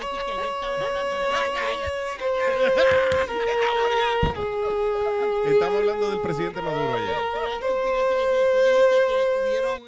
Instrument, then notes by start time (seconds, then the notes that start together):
violin
0.00 C#5
2.20 C5
3.27 A#4
4.35 G#4
6.54 A#4
7.61 C5